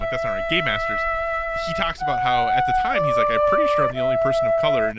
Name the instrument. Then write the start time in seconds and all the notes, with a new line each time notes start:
flute
0.00 E5
1.98 F#5
2.93 D5
3.93 E5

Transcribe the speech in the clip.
like, that's not right. Game Masters. He talks about how at the time he's like, I'm pretty sure I'm the only person of color in,